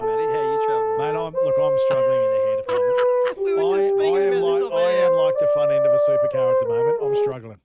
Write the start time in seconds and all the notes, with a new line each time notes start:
0.00 A4
1.33 C5
2.66 B4
3.36 G4
4.69 C5
5.35 D5
6.32 C5
6.65 A#4
6.98 G#4